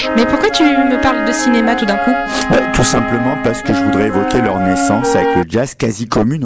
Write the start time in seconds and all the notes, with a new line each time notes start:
0.00 C4 D#4 G#4 D#5
0.46 C#4 F5
0.90 D#4 D#5
1.37 C4 G#5
1.61 F#5
1.82 C#4 F5
2.25 G#3 C4 D#5
3.62 C#4 F5
4.07 C4 D#4 F#5
4.53 C#4 F5
4.99 A#3 A#4 G5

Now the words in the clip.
Mais pourquoi tu me parles de cinéma tout d'un coup? Bah, tout simplement parce que je voudrais évoquer leur naissance avec le jazz quasi commune